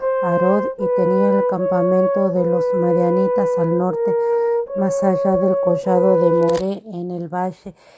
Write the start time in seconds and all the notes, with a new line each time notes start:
0.00 C5
0.78 B4
1.56 C#5
2.36 B4
3.88 A#4
4.66 C#5
5.83 B4